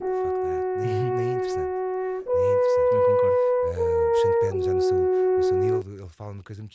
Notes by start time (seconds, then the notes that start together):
0.00 F#4
2.26 B4
3.76 A#4
4.50 F#4